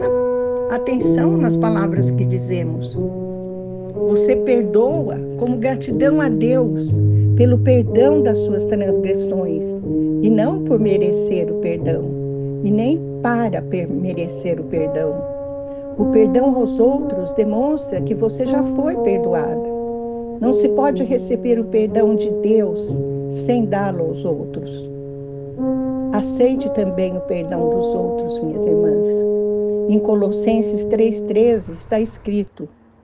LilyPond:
\new Staff \with { instrumentName = "tuba" } { \time 4/4 \tempo 4 = 61 b4 e4 b,4 fis4 | gis4 cis4 dis4 gis,4 | gis4 g4 dis4 gis4 | cis2. cis'4~ |
cis'16 c'4 cis'4 cis8 c'8 ais8.~ | ais8. gis8 fis4 gis4 cis8.~ | cis2 c'4 cis'4 | ais4 gis2. | }